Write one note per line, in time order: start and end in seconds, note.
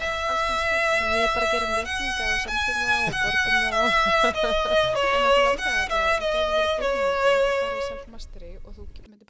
0.00 1.84 E5
1.84 2.46 F#5
2.47 3.09 G#5
3.12 3.71 F#5
3.71 4.33 E5
4.34 4.95 D#5
4.95 5.56 C#5
5.58 5.89 F#5
5.89 6.20 E5
6.20 6.80 D#5
6.80 8.04 C#5